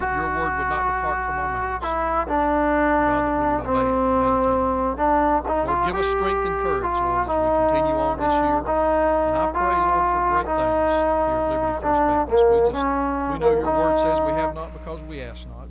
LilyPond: \new Staff \with { instrumentName = "trombone" } { \time 4/4 \tempo 4 = 132 fis'1 | e'4 d'2. | c'2. d'4 | dis'8 f'8 g'2 f'4 |
dis'2 d'4 dis'4~ | dis'4 f'2 dis'4~ | dis'2 d'4 ais4 | cis'4. ais8 dis'2 | }